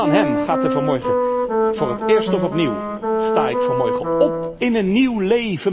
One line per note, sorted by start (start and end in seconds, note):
0.00 0.48 D4
0.48 0.98 C4
1.01 1.47 B3
1.47 1.72 A3
1.76 1.99 G#3
1.99 2.24 A3
2.25 2.49 F#3
2.49 2.99 G#3
3.01 3.50 A3
3.50 4.00 B3
4.02 4.52 E3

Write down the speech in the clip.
aan Hem gaat er vanmorgen voor het eerst of opnieuw, sta ik vanmorgen op in een nieuw leven